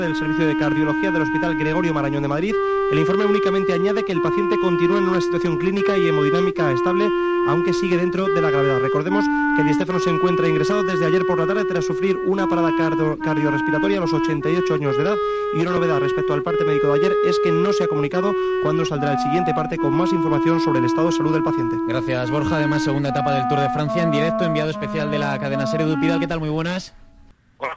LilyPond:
\new Staff \with { instrumentName = "clarinet" } { \time 4/4 \tempo 4 = 73 dis'2. g'4~ | g'4 f'2 g'4 | f'2 g'4 d'4 | fis'2. e'4 |
dis'4 e'8 fis'8 gis'4 fis'4 | gis'2 fis'4 b4 | e'2. dis'4 | b4 a4 gis4 a8 cis'8 | }